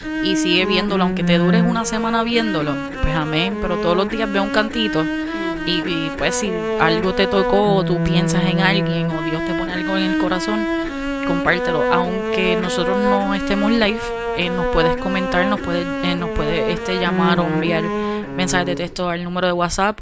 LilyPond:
\new Staff \with { instrumentName = "cello" } { \time 4/4 \tempo 4 = 102 dis'4 gis8 fis8 f4 ais4 | dis'8 cis'8 c'8 ais8 gis4 cis'4 | dis'4 e'8 dis'8 cis'8 b8 a4 | b4 e2~ e8 e'8~ |
e'8 dis'4 e'4 cis'4 b8~ | b8 a4 b4 cis'4 ais8~ | ais8 b4 c'4 cis'4 a8~ | a8 ais8 fis8 dis8 gis4 cis4 | }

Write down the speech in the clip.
y sigue viéndolo, aunque te dures una semana viéndolo, pues amén. Pero todos los días ve un cantito y, y, pues si algo te tocó o tú piensas en alguien o Dios te pone algo en el corazón, compártelo. Aunque nosotros no estemos live, eh, nos puedes comentar, nos puedes, eh, nos puede este, llamar o enviar mensajes de texto al número de WhatsApp